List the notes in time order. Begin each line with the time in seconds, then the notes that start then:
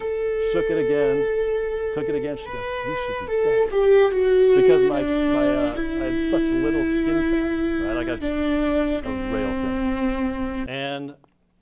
0.00 A4
2.45 B4
3.27 A4
3.71 G4
4.11 F#4
4.91 D4
5.75 E4
8.20 D4
9.03 C4